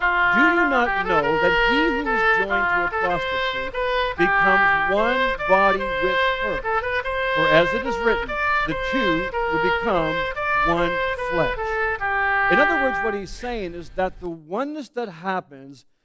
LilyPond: \new Staff \with { instrumentName = "oboe" } { \time 4/4 \tempo 4 = 145 f'2 g'8 a'8 ais'4~ | ais'4 a'4 f'4 a'8 c''8~ | c''4 b'4 g'2 | c''4 d''4 c''2 |
a'8 b'8 c''2 ais'4 | d''4 c''4. ais'4. | c''4 d''4 c''4 b'4 | a'4 g'2. | }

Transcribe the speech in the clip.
Do you not know that he who is joined to a prostitute becomes one body with her? For as it is written, the two will become one flesh. In other words, what he's saying is that the oneness that happens